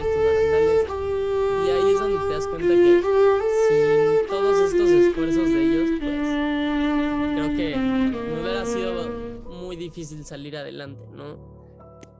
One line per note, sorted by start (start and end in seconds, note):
0.00 0.86 A4
0.88 2.59 G4
2.60 3.02 F4
3.02 3.40 G4
3.40 4.25 A4
4.28 4.71 G4
4.71 5.14 F4
5.15 6.00 E4
6.00 7.71 D4
7.71 8.12 C4
8.12 9.41 A#3